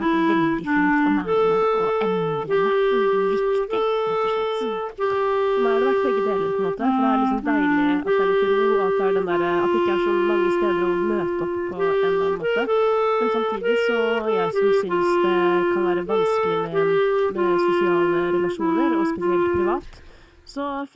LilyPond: \new Staff \with { instrumentName = "clarinet" } { \time 4/4 \tempo 4 = 97 e'4 d'4 a'2 | g'2 a'2 | g'2. c'4 | d'4 g'2 f'4~ |
f'2. g'4 | ais'8 a'4. ais'4 a'8 g'8 | f'2 a'4 g'4 | f'2 e'4 f'4 | }